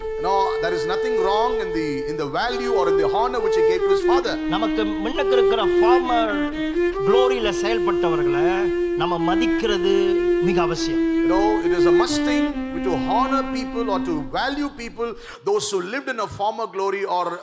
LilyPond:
\new Staff \with { instrumentName = "viola" } { \time 4/4 \tempo 4 = 134 a'1~ | a'4. g'2 a'8~ | a'8 g'8 f'8 dis'2 g'8~ | g'8 f'4 dis'8 d'8 dis'8 f'8 g'8~ |
g'8 f'2.~ f'8~ | f'8 e'4 f'2~ f'8 | e'2 f'4 d'4 | c'1 | }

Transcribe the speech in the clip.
You know, there is nothing wrong in the in the value or in the honor which he gave to his father. நமக்கு முன்னுக்கு இருக்கிற ஃபார்மர் க்ளோரியில் செயல்பட்டவர்களை நம்ம மதிக்கிறது மிக அவசியம் You know, it is a must thing to honor people or to value people, those who lived in a former glory or